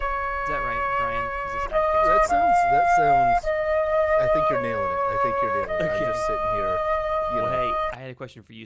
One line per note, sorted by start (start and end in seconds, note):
0.00 1.69 C#5
1.71 2.27 D#5
2.28 3.41 F5
3.43 4.52 D#5
4.52 5.66 C#5
5.66 7.92 D#5